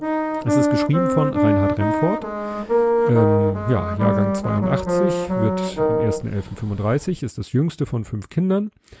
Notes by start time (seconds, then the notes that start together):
0.00 D#4
0.45 D4
0.92 C4
1.32 D4
1.78 D#4
2.21 G#3
2.68 A#3
3.13 D#3
3.53 G#3
3.98 G3
4.42 G#3
4.60 F#3
4.85 F3
5.28 F#3
5.75 D#3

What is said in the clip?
Es ist geschrieben von Reinhard Remford. Ähm, ja, Jahrgang 82, wird am 1.11.35, ist das jüngste von fünf Kindern